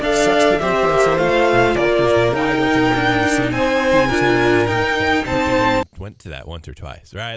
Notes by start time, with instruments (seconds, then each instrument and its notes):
0.00 cello D4, viola A4, violin D5 F5
0.59 cello C4, viola G4, violin C5 E5
0.89 cello A#3
1.17 cello A3, viola F4, violin F5
1.75 cello A#3, violin A#4 D5
2.32 cello D#4, viola D#4, violin G5
2.94 cello D4
3.51 cello C4, violin C5 G#5
4.07 cello D4, viola F4, violin A#4
4.66 cello D#4, viola D#4, violin G5
5.25 cello C4, violin C5 A5